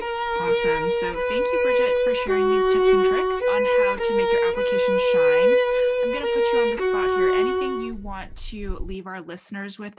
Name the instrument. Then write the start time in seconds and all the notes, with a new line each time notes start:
violin
0.00 A#4
1.14 B4
2.27 F#4
3.40 B4
3.98 A#4
4.54 B4
6.21 A#4
6.79 F#4